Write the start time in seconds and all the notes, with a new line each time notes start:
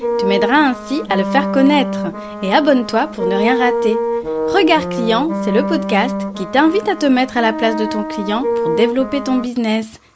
0.00 A#3
0.54 G#3
1.07 G3
2.11 G#3
3.17 A#3
4.22 D#3
4.75 F3
5.27 G3
6.33 G#3
7.36 D#4
8.41 A#3
8.98 G#3